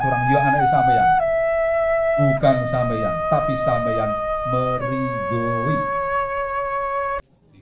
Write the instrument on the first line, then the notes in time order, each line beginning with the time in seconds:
flute
0.00 G#5
0.59 F#5
1.19 E5
2.41 D#5
4.80 C#5